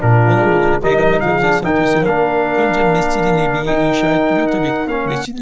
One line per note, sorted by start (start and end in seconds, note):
0.00 0.39 A#2
0.00 0.81 D4
0.00 0.81 F4
0.00 0.82 A#4
0.39 0.80 G#3
0.81 1.21 G3
0.81 1.42 D#4
0.81 1.21 A#4
0.81 1.20 D#5
1.20 1.62 F3
1.20 1.64 G#4
1.20 1.60 F5
1.42 1.62 D4
1.62 2.04 D#3
1.62 2.03 D#4
1.62 5.25 A#4
1.62 2.04 G5
2.04 3.66 A#3
2.04 3.65 D4
2.04 3.66 F5
3.65 4.86 D#4
3.65 4.47 G5
4.47 4.87 F#5
4.86 5.25 A#3
4.86 5.25 C#4
4.86 5.07 F5
5.07 5.25 F#5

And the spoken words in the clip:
Ondan dolayı da Peygamber Efendimiz Aleyhisselatü Vesselam önce Mescid-i Nebi'yi inşa ettiriyor. Tabi Mescid-i